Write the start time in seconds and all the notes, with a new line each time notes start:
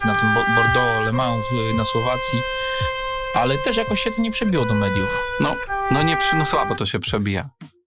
0.00 G4
1.13 C5
4.52 B4
5.67 G4